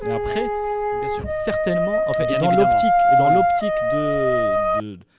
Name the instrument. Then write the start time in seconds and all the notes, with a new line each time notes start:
flute
0.00 G#4
1.23 D#5
2.41 F5
3.60 D#5